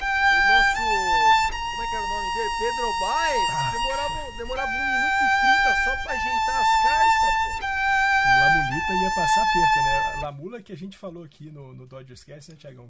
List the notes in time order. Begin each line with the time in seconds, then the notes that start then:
0.00 G5
0.75 A5
1.51 A#5
4.56 G5
6.08 A5
7.61 G5
8.71 A5